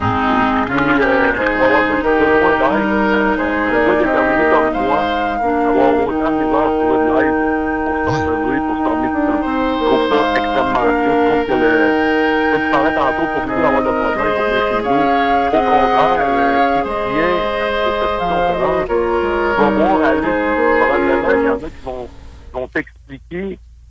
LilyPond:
<<
  \new Staff \with { instrumentName = "flute" } { \time 4/4 \tempo 4 = 89 gis'4. ais'8 c''4 ais'4~ | ais'4 c''8 d''8 dis''4 f''4~ | f''4 g''2.~ | g''2. f''4~ |
f''4 g''2. | dis''2 f''4 fis''4 | f''4 dis''2 f''8 dis''8 | cis''2 c''4 ais'8 c''16 cis''16 | }
  \new Staff \with { instrumentName = "oboe" } { \time 4/4 dis'4 f'8 g'8 gis'4 g'4 | ais'4 gis'4 g'4 c''4 | ais'1~ | ais'2 c''2 |
ais'1 | gis'8 ais'8 c''4 cis''4 dis''4 | cis''4 c''2. | ais'2 gis'2 | }
  \new Staff \with { instrumentName = "clarinet" } { \time 4/4 c'4 cis'4 dis'2~ | dis'1 | d'4 dis'2.~ | dis'1 |
d'4 dis'2.~ | dis'4 gis'2.~ | gis'2.~ gis'8 fis'8 | f'4 dis'2 f'8 cis'8 | }
  \new Staff \with { instrumentName = "bassoon" } { \time 4/4 gis4 cis4 gis,4 dis4 | g4 gis8 ais8 c'8 ais8 gis4 | ais4 dis2.~ | dis4 dis'8 d'8 c'8 ais8 gis4 |
ais4 dis2 dis'4 | c'4 gis4 cis'4 c'4 | cis'4 gis2 f4 | ais8 gis8 g8 dis8 gis8 ais8 cis'8 ais8 | }
>>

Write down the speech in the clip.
et puis euh, pour avoir be- besoin d'aide, euh, un gars déterminé comme moi, avoir autant de misère à se trouver de l'aide pour se relever, pour se remettre, je trouve ça extrêmement triste. Je trouve que le, tu sais, tu parlais tantôt de pas obligé d'avoir de problème pour venir chez nous. Au contraire, euh, si tu viens au Festi Conférence, tu vas voir aller probablement qu'il y en a qui vont, qui vont t'expliquer